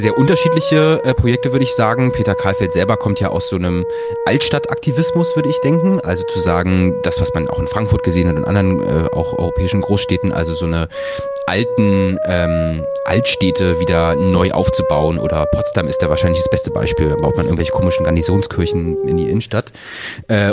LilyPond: \new Staff \with { instrumentName = "horn" } { \time 4/4 \tempo 4 = 99 ais'8 b'8 cis''8 ais'8 b'2~ | b'2 ais'2 | b'2 ais'4 b'4~ | b'1~ |
b'2 cis''4 b'4 | dis''4 cis''4 b'2 | c''4 d''4 c''4. ais'8~ | ais'4 c''4 ais'8 gis'8 g'4 | }